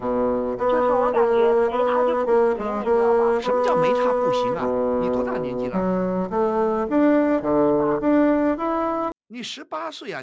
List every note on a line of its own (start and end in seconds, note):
0.00 0.57 B2
0.57 1.13 B3
1.13 1.70 A#3
1.70 2.26 B3
2.26 2.54 A#3
2.58 2.84 G#3
2.84 3.41 A#3
3.43 4.57 B3
4.57 5.71 B2
5.72 6.29 F#3
6.29 6.86 A3
6.89 7.42 D4
7.42 7.99 D3
8.00 8.57 D4
8.57 9.12 E4